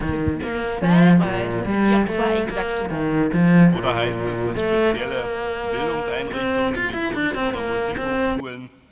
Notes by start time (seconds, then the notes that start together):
0.00 D#3
0.42 A#3
0.81 F3
1.24 A#2
1.65 G3
2.07 A3
2.49 A#3
2.89 D#3
3.33 F3
3.73 A#2
4.55 A3
4.95 A#3
6.32 C4
6.75 F4
6.93 E4
7.14 D4
7.34 C4
7.53 A#3
7.97 C4